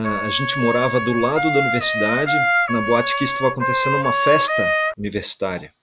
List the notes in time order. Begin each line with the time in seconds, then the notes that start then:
0.03 C#5
1.35 F5
1.80 D#5
2.26 F5
2.67 C#5
3.60 C5
4.03 C#5
4.47 D#5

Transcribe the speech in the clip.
a gente morava do lado da universidade. Na boate Kiss estava acontecendo uma festa universitária.